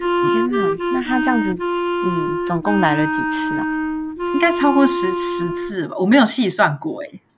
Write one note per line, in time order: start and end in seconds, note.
0.00 0.50 F4
0.50 0.76 G4
0.77 1.03 F4
1.04 1.56 D#4
1.56 2.61 F4
2.61 4.16 D#4
4.16 5.72 F4